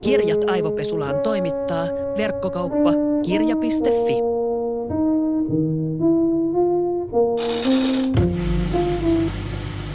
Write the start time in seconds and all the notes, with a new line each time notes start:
0.03 G#3
1.07 C#4
2.70 D4
3.30 D#4
3.80 A#3
4.89 D#4
5.48 D#3
5.99 E4
6.53 F4
7.12 A#3
7.64 C4
8.16 F3
8.73 F4
9.00 E4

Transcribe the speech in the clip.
Kirjat aivopesulaan toimittaa verkkokauppa kirja.fi.